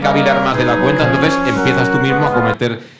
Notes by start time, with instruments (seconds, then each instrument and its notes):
0.00 bassoon G3, clarinet A#3, oboe A#4, flute D#5
0.23 flute C#5
0.51 bassoon G#3, clarinet D#4, oboe G#4, flute B4
0.76 bassoon F#3
1.00 bassoon F3, clarinet C#4, flute C#5
1.52 bassoon F#3, oboe F#4, flute A#4
2.06 bassoon G#3, clarinet B3, flute B4
2.31 oboe F4